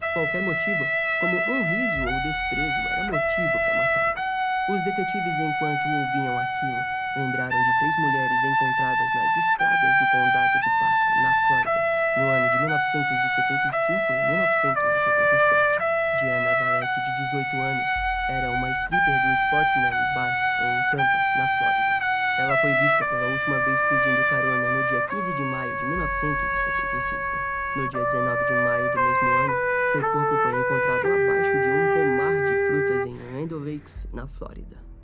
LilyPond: \new Staff \with { instrumentName = "trumpet" } { \time 4/4 \tempo 4 = 58 e''2 fis''4 e''4 | fis''2.~ fis''16 a''8.~ | a''4~ a''16 g''4 a''4 e''8.~ | e''16 fis''4 e''4 d''4 e''8.~ |
e''16 fis''2 g''4 fis''8.~ | fis''16 g''4 fis''8 e''8 d''4.~ d''16~ | d''16 cis''2~ cis''8. d''4 | c''8 b'8 a'8 b'8 g'2 | }